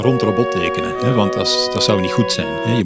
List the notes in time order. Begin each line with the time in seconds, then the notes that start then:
0.00 A#3 F#4 C#5
0.94 B3 D#5
1.42 B4
1.86 F#3 C#5
2.36 E4 A#4